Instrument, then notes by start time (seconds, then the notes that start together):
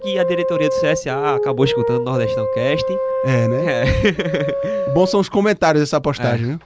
horn
0.00 C5
1.06 G#4
1.57 A#4
2.06 C5
4.15 C#5